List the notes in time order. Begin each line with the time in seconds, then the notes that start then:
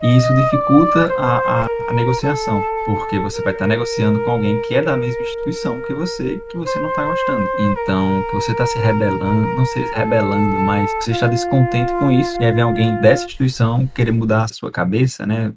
0.00 D#5
0.51 D5
1.08 C5
1.65 A#4
2.22 A4
3.32 A#4
6.64 C5
7.75 A#4
9.94 A4
11.09 F4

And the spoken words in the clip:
E isso dificulta a, a, a negociação, porque você vai estar negociando com alguém que é da mesma instituição que você, que você não está gostando. Então, que você está se rebelando, não sei se rebelando, mas você está descontente com isso, e aí vem alguém dessa instituição querer mudar a sua cabeça, né?